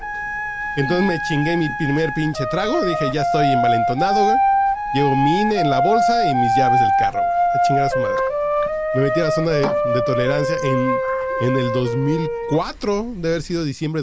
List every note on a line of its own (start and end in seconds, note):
0.00 2.34 G#5
2.34 3.13 D#5
3.15 3.94 F5
3.95 4.74 G5
4.74 5.53 G#5
5.54 6.32 F5
6.32 7.11 G5
7.13 7.91 F5
7.91 8.29 C5
8.29 8.66 D5
8.66 9.45 D#5
9.48 10.25 D5
10.25 11.83 C5
11.83 12.62 A#4